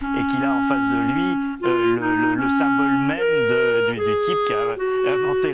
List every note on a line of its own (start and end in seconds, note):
0.01 1.59 C#4
1.59 1.98 F4
1.98 2.36 D#4
2.36 3.15 C#4
3.16 3.95 A#4
3.96 4.75 G#4
4.76 5.53 F#4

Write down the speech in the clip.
et qu'il a en face de lui euh, le, symbole même du, type qui a inventé